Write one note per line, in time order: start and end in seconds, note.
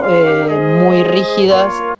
0.00 0.48 C#4
0.00 0.26 F4
0.00 0.27 G#4
0.00 0.47 F5
0.26 0.49 G4
0.26 0.53 A#4
0.47 1.46 G#3
0.47 1.47 G#4
0.47 1.50 C5
0.47 1.45 D#5
1.48 1.95 A#3
1.48 1.95 F4
1.48 1.95 A#4
1.48 1.95 C#5